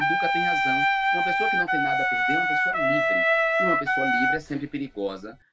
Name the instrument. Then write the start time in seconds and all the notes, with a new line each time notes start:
trumpet
0.00 G5
1.67 F#5
2.73 E5
3.86 F#5